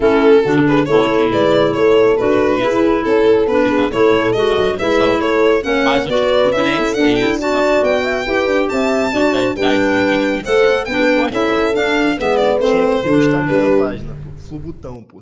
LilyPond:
<<
  \new Staff \with { instrumentName = "violin" } { \time 4/4 \tempo 4 = 138 a'4. b'8 cis''4 d''4 | cis''4 b'2 a'4 | b'4 cis''4 dis''4 e''4 | cis''4 fis''4 d''4 e''4 |
fis''8 g''8 a''4 g''2 | a''2 g''2 | fis''4 g''4 e''4 f''4 | e''8 d''8 c''2 b'4 | }
  \new Staff \with { instrumentName = "horn" } { \time 4/4 e'4 fis'8 gis'8 a'4 b'4 | a'2 gis'4 a'4~ | a'8 gis'8 a'2 b'4 | a'4 cis''4 b'4. a'8~ |
a'4 d''4. e''8 b'4 | e''4 d''8 c''8 b'2 | c''4 b'4 a'2 | b'2 a'4 g'4 | }
  \new Staff \with { instrumentName = "clarinet" } { \time 4/4 cis'4 d'4 e'2~ | e'4 fis'4 e'2 | d'4 e'4 fis'4 e'4~ | e'4 cis'4 fis'4 e'4 |
d'8 e'8 fis'2 g'4~ | g'4 fis'4 d'2 | a'4 d'4 e'4 d'4 | b4 c'4 d'2 | }
  \new Staff \with { instrumentName = "tuba" } { \time 4/4 a4 d4 a4 gis4 | a4 d'4 e'4 cis'4 | b4 a4 gis8 fis8 gis4 | a4 ais4 b4 cis'4 |
d'2 b4 e'8 d'8 | c'4 d'4 g2 | a4 b4 cis'4 d'4 | gis4 a4 d4 g4 | }
>>